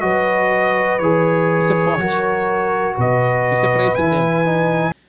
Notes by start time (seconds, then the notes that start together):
0.00 F#3 F#4 B4 D#5
0.98 E3 G#4 C#5
1.98 F#3 F#4 A#4
2.95 B2 B4 D#5
3.94 E3 E4 G#5
4.45 D#4